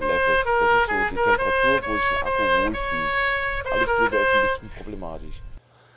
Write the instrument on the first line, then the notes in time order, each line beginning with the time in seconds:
oboe
0.00 C5
0.45 A#4
0.87 G#4
1.16 A#4
1.37 C5
1.81 C#5
2.24 C5
2.73 C#5
3.64 C5
3.86 A#4
4.11 C5